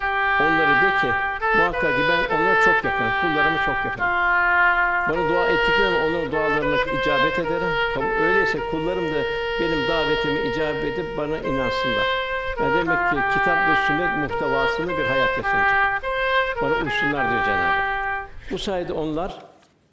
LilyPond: \new Staff \with { instrumentName = "oboe" } { \time 4/4 \tempo 4 = 105 g'2~ g'8 a'8 b'4 | a'4 g'2 f'4~ | f'4 ais'2 a'8 b'8 | c''4 ais'4 a'4 ais'4~ |
ais'1 | c''2 ais'8 f'8 g'4~ | g'4 ais'4 c''4 g'4 | c''4 ais'8 gis'8 g'2 | }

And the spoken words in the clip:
onlara de ki muhakkak ki ben onlara çok yakınım. Kullarıma çok yakınım. Bana dua ettiklerinde onların dualarına icabet ederim. Öyleyse kullarım da benim davetimi icabet edip bana inansınlar. Yani demek ki kitap ve sünnet muhtevasında bir hayat yaşanacak. Bana uysunlar diyor Cenab-ı Hak. Bu sayede onlar